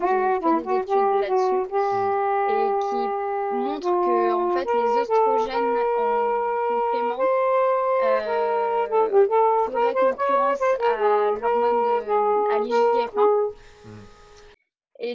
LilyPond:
\new Staff \with { instrumentName = "saxophone" } { \time 4/4 \tempo 4 = 142 fis'4 e'8 fis'8 g'4 fis'4 | g'1~ | g'4 f'2 ais'4 | a'4 ais'2.~ |
ais'4 c''2~ c''8 ais'8~ | ais'4 a'8 g'8 a'4 ais'8 c''8 | cis''4 c''8 ais'8 gis'4 ais'4~ | ais'8 gis'4. ais'4 gis'4 | }